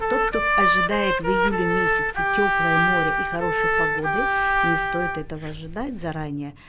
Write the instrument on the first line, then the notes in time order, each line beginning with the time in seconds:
oboe
0.00 A4
0.32 D5
0.90 C5
1.23 A#4
1.51 A4
2.15 G4
3.39 A4
4.03 G4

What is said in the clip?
Тот, кто ожидает в июле месяце теплое море и хорошей погоды, не стоит этого ожидать заранее.